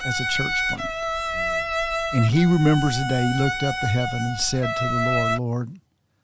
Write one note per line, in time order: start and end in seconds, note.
0.00 0.77 F#5
0.77 2.31 E5
2.32 4.62 F#5
4.62 5.38 E5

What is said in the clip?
as a church plant. Mm. And he remembers the day he looked up to heaven and said to the Lord, Lord,